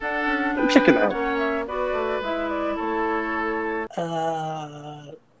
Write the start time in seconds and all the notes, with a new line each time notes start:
0.00 D4 A4 F#5
0.25 C#4
0.55 B3 B4 G5
1.09 A#3 C#4 C#5 F#5
1.38 E5
1.67 B3 F#4 B4 D5
1.92 A3
2.20 G#3 E4 E5
2.49 D5
2.76 A3 A4 C#5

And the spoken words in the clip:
بشكل عام آه...